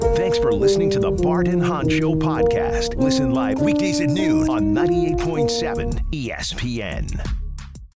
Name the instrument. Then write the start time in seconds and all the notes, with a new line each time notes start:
tuba
0.00 A#3
0.59 G3
1.17 F3
1.81 D#3
2.36 A#3
2.98 C4
3.58 D4
4.17 D#4
4.76 F4
5.35 A#3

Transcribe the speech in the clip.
Thanks for listening to the Barton and Hahn Show podcast. Listen live weekdays at noon on 98.7 ESPN.